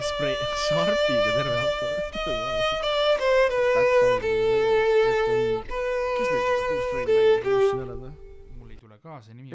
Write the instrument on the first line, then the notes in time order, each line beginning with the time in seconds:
violin
0.00 D5
2.12 D#5
2.82 D5
3.19 C5
3.49 B4
4.21 A4
5.69 B4
7.06 A4
7.44 G4